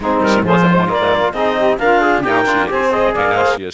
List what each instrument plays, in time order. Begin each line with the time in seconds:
0.00 cello G#3, trombone C4, saxophone D#4, clarinet G#4
0.20 cello G3, clarinet A#4
0.43 cello F3, trombone F4, saxophone G#4, clarinet C5
0.70 saxophone C5
0.88 cello A#3, saxophone A#4, clarinet D5
1.32 cello C4, trombone D#4, saxophone G#4, clarinet D#5
1.57 saxophone G4
1.78 cello D4, saxophone F4, trombone A#4, clarinet F5
2.01 trombone G#4
2.21 cello D#4, trombone G4, saxophone A#4, clarinet G5
2.45 cello D4, trombone F4
2.66 cello C4, trombone G4, saxophone C5, clarinet G#5
2.91 trombone G#4, clarinet D#5
3.12 cello A#3, saxophone D5, clarinet F5
3.34 saxophone C5